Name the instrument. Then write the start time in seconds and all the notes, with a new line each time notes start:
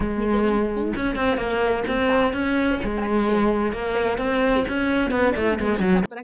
cello
0.00 G#3
0.96 C#4
1.15 C4
1.37 A#3
1.87 C4
2.33 C#4
2.84 G#3
3.72 A#3
4.18 C4
4.68 C#4
5.10 B3
5.35 A3
5.59 G#3
5.79 F#3